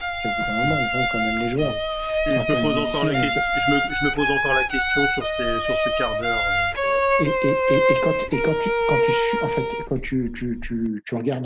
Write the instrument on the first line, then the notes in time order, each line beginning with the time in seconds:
violin
0.00 F5
1.58 D#5
3.12 F5
3.89 F#5
4.18 G#5
4.69 F#5
5.21 D#5
6.22 F5
6.76 C#5
7.24 C5
8.31 A#4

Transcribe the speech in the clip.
au bout d'un moment, ils ont quand même les joueurs. je, me pose encore la question, je, me, je me pose encore la question sur, ces, sur ce quart d'heure. Euh. Et, quand, et quand tu, quand tu, en fait, quand tu, tu, tu, tu regardes